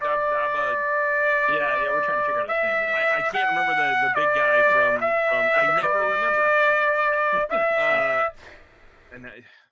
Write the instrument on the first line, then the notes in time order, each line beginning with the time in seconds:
trumpet
0.00 D5
2.47 E5
3.33 F#5
4.14 D5
5.00 E5
5.81 D5
7.50 E5